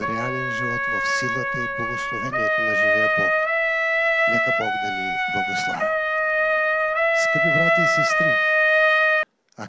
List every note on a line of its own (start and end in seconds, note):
0.01 2.31 C#5
2.31 3.46 D#5
3.46 4.60 E5
4.60 5.76 F#5
5.79 6.94 D#5
6.94 8.09 E5
8.09 9.23 D#5